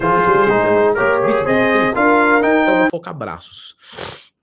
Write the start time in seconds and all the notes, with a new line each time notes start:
0.00 F3 F4 G#4 C5
0.25 G3
0.48 G#3 D#4
0.94 A#3 G4 A#4 C#5
1.22 G#4
1.44 C4 G#4 C5 D#5
1.94 D4 F4 A#4 F5
2.41 D#4 G5
2.65 C5